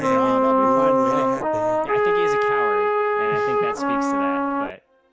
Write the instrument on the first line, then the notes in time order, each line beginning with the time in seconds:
trombone
0.00 C4
1.42 D#4
1.87 G#4
3.76 C#4